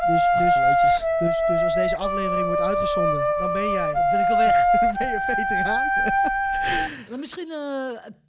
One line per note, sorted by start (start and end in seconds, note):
0.00 0.98 F5
0.99 1.98 E5
1.99 3.93 D5
3.93 4.92 F5
4.94 6.87 G5